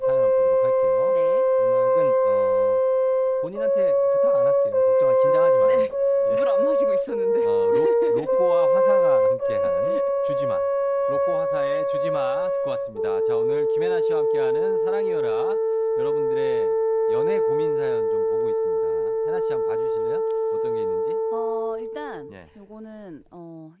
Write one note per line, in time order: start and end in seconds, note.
0.00 3.53 C5
3.54 4.72 C#5
4.72 5.89 C5
5.89 7.07 C#5
7.08 8.25 A#4
8.25 9.39 C5
9.39 12.92 C#5
12.95 22.36 A4